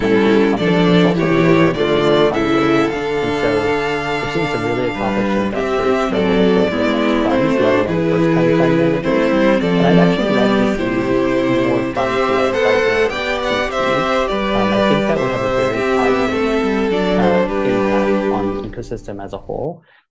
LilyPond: <<
  \new Staff \with { instrumentName = "violin" } { \time 4/4 \tempo 4 = 103 a'4 d''4 cis''4 d''4 | e''4 f''2.~ | f''4. e''4 d''4.~ | d''8 c''4 b'2 c''8~ |
c''8 d''2 c''4.~ | c''8 e''4 fis''4 g''8 fis''8 e''8~ | e''8 d''4. e''2~ | e''4 d''8 c''8 b'2 | }
  \new Staff \with { instrumentName = "violin" } { \time 4/4 e'4 a'4 g'4 f'4 | a'1~ | a'8 b'4 g'4 a'4 e'8~ | e'4 fis'8 gis'2 e'8~ |
e'8 a'4 g'2~ g'8~ | g'8 c''2 d''4 c''8~ | c''8 b'4. c''4 g'4 | a'2 g'2 | }
  \new Staff \with { instrumentName = "viola" } { \time 4/4 cis'4 d'4 e'4 a4 | e'4 d'2.~ | d'4. c'2 b8~ | b8 c'8 d'8 e'2 c'8~ |
c'4. b4 e'4.~ | e'8 g'4 a'4 g'4.~ | g'2. c'4~ | c'4 d'2. | }
  \new Staff \with { instrumentName = "cello" } { \time 4/4 g4 f4 e4 d4 | cis4 d2.~ | d8 g4 c'4 fis4 gis8~ | gis8 a4 e2 a8 |
g8 f4 g4 c4.~ | c8 c'4 b8 a8 b4 c'8~ | c'8 g4. c4 c'8 b8 | a8 g8 fis4 g2 | }
>>